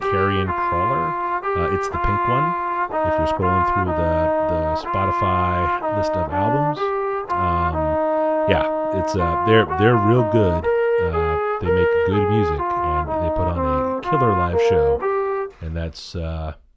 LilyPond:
\new Staff \with { instrumentName = "trombone" } { \time 4/4 \tempo 4 = 124 g'4 f'2 g'4 | f'2 dis'4 f'4 | dis'2 f'2 | dis'4 d'4 g'4 f'4 |
dis'2. f'4 | fis'8 f'8 dis'4 ais'4 gis'4 | ais'4 gis'4 f'4 dis'4 | c'4 f'4 ais4 g'4 | }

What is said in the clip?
Carrion Crawler. Uh, it's the pink one. If you're scrolling through the the Spotify list of albums, um, yeah, it's uh, they're they're real good. Uh, they make good music and they put on a killer live show, and that's uh,